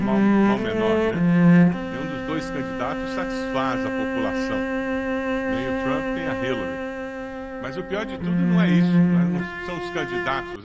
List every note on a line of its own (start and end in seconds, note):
0.00 0.57 G3
0.57 1.13 A3
1.13 1.72 F3
1.72 8.19 C4
8.20 9.37 F3
9.39 10.56 F4